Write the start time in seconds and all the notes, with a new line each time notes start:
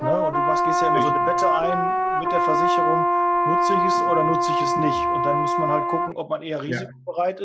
0.00 D#4
0.32 F4
1.62 F#4
2.24 F4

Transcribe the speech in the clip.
Ne? Und du machst, gehst ja immer so eine Wette ein mit der Versicherung, nutze ich es oder nutze ich es nicht? Und dann muss man halt gucken, ob man eher risikobereit ja.